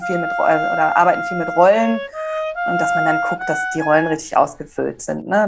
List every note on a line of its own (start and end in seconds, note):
0.00 1.67 F5
1.67 2.09 C#5
2.12 2.54 D#5
2.54 3.37 F5
3.37 3.77 F#5
3.77 4.19 G#5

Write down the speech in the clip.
viel mit oder arbeiten viel mit Rollen und dass man dann guckt, dass die Rollen richtig ausgefüllt sind, ne?